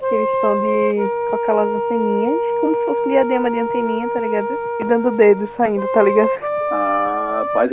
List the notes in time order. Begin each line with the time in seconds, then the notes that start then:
0.00 C5
0.95 A#4
5.75 C5
6.39 D5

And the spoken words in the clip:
que eles estão de. com aquelas anteninhas. Como se fosse um diadema de anteninha, tá ligado? E dando o dedo saindo, tá ligado? Ah, paz